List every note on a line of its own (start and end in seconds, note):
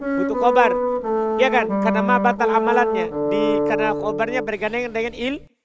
0.00 0.31 C#4
0.31 1.00 B3
1.02 1.67 A3
1.67 2.36 G3
2.37 3.06 A3
3.10 4.48 D3